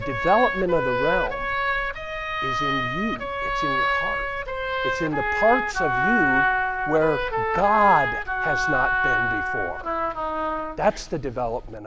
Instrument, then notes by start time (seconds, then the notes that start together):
oboe
0.00 C#5
0.68 B4
1.30 C#5
1.94 D#5
3.19 C#5
4.46 C5
5.11 G#4
5.74 F#4
7.00 B4
7.31 A4
7.62 G#4
8.26 F#4
9.83 E4
10.13 D#4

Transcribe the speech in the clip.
development of the realm is in you, it's in your heart. It's in the parts of you where God has not been before. That's the development